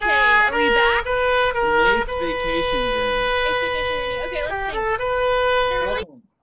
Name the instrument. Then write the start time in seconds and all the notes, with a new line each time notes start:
oboe
0.00 G#4
0.51 A#4
1.05 B4
1.54 A#4
2.07 B4
4.49 G4
4.72 A4
4.98 B4